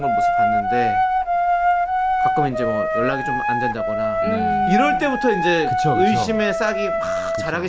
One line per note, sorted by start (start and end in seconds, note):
0.00 0.61 F5
0.61 1.23 F#5
1.24 1.85 F5
1.85 2.47 F#5
2.51 3.11 D#5
3.11 3.73 G#5
3.76 4.36 E5
4.36 4.99 F#5
5.00 5.62 G#5
5.62 6.24 F#5
6.26 7.50 E5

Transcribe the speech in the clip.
걸 모습 봤는데 가끔 이제 뭐 연락이 좀안 된다거나 음. 이럴 때부터 이제 그쵸, 그쵸. 의심의 싹이 막 자라기